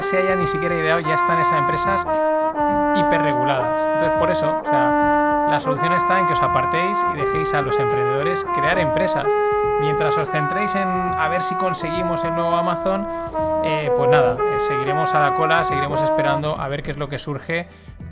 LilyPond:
\new Staff \with { instrumentName = "trombone" } { \time 4/4 \tempo 4 = 117 g'2 f'2 | dis'4 d'2 dis'4~ | dis'4 d'2 c'16 f'8.~ | f'2 g'4 gis'4 |
g'8 f'8 dis'4 gis'2 | fis'2. e'4~ | e'2 dis'4 b4 | gis'4 fis'2 dis'4 | }